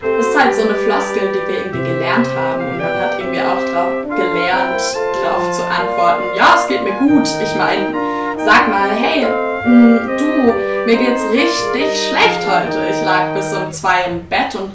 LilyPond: <<
  \new Staff \with { instrumentName = "trumpet" } { \time 4/4 \tempo 4 = 140 c''4 d''2. | e''2 f''8 g''4 e''8~ | e''4. f''4 g''4 a''8~ | a''4. f''2~ f''8 |
gis''8 g''2 ais''4 g''8~ | g''4. f''2 dis''8~ | dis''8 d''4 c''4 d''4 dis''8~ | dis''8 f''4 g''2~ g''8 | }
  \new Staff \with { instrumentName = "horn" } { \time 4/4 g'8 fis'8 b'2. | c''2~ c''8 d''4 c''8~ | c''4. a'4 c''4.~ | c''4. d''2~ d''8~ |
d''8 ais'2.~ ais'8~ | ais'8 dis''2 d''4 c''8~ | c''8 b'4 g'8 a'8 ais'4.~ | ais'8 gis'4 ais'2~ ais'8 | }
  \new Staff \with { instrumentName = "trombone" } { \time 4/4 c'4 g'2.~ | g'1~ | g'4. f'4 e'4 f'8~ | f'1~ |
f'8 dis'2 f'4 dis'8 | f'8 g'4 c'4 g'4.~ | g'4. dis'4 f'4 dis'8~ | dis'4 d'8 dis'2~ dis'8 | }
  \new Staff \with { instrumentName = "tuba" } { \time 4/4 a4 g2. | c4. c'4 b4 c'8~ | c'4. d'4 c'8 ais8 a8 | g8 f4 ais2~ ais8~ |
ais8 dis4 dis'4 d'4 dis'8 | d'8 c'8 ais8 a4 b4 c'8~ | c'8 g4 c'4 ais8 gis8 g8~ | g8 f4 dis2~ dis8 | }
>>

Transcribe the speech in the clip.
es ist halt so eine Floskel, die wir irgendwie gelernt haben. Und ja. man hat irgendwie auch drauf gelernt, darauf zu antworten, ja, es geht mir gut. Ich meine, sag mal, hey, du, mir geht's richtig schlecht heute. Ich lag bis um zwei im Bett und